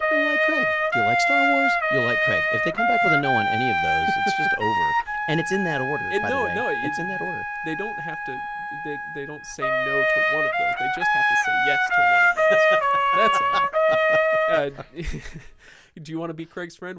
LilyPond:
\new Staff \with { instrumentName = "trumpet" } { \time 4/4 \tempo 4 = 131 dis''2 f''2 | dis''2 f''4 g''4~ | g''2 ais''4 gis''4~ | gis''1~ |
gis''1~ | gis''4 dis''2 f''8 fis''8 | gis''4 fis''4 f''4 dis''4 | cis''2 dis''2 | }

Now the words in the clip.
You'll like Craig. Do you like Star Wars? You'll like Craig." If they come back with a no on any of those, it's just over. And it's in that order. It- by no, the way. no, it's it- in that order. they don't have to. They they don't say no to one of those. They just have to say yes to one of those. That's all. Uh, do you want to be Craig's friend?